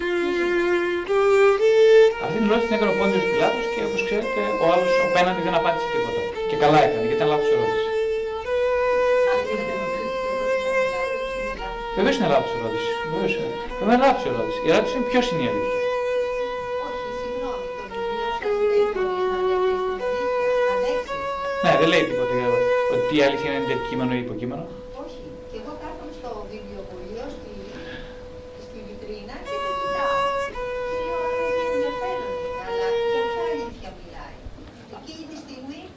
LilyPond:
\new Staff \with { instrumentName = "violin" } { \time 4/4 \tempo 4 = 57 f'4 g'8 a'8 ais'2 | c''4 ais'4 a'2 | b'4 c''2 ais'4~ | ais'4 b'2.~ |
b'4 ais'8 gis'8 fis'4 b'4 | cis''4 b'4 ais'4 b'4~ | b'1 | cis''4 b'2 ais'4 | }